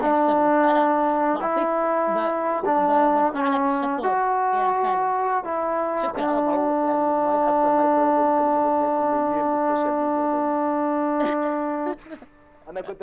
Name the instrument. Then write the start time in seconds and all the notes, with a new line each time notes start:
trombone
0.00 D4
1.40 E4
2.65 D4
3.33 C#4
4.02 F#4
5.44 E4
6.15 D4